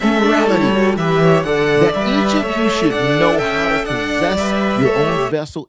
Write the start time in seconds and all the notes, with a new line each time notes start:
0.00 A3 C#4 A4 E5
0.22 D4
0.47 G3 E4 C#5
0.72 F#4
0.96 E3 G4 B4 E5
1.23 C#5
1.42 D3 A4 D5 F#5
1.93 G3 B4 E5
2.41 A3 A4 C#5
2.89 D4 D5 F#5
3.37 C#4 E5 G5
3.84 D4 D5 F#5
4.32 G3 E5
4.39 B4
4.82 A3 A4 C#5
5.05 G4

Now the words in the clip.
immorality, that each of you should know how to possess your own vessel